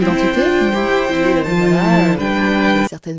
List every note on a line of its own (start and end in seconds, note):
0.00 0.34 C4
0.00 0.35 E4
0.00 2.16 C5
0.00 1.43 G5
0.34 0.71 D4
0.34 0.71 F4
0.73 1.09 E4
0.73 1.08 G4
1.08 1.46 C4
1.08 1.44 E4
1.43 2.17 F3
1.43 1.82 F4
1.43 2.15 A5
1.82 2.18 E4
2.16 2.87 G3
2.16 2.87 D4
2.16 2.87 B4
2.16 2.87 G5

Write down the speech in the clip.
identité. Mhm. Tu te dis, euh, voilà, euh, j'ai certaines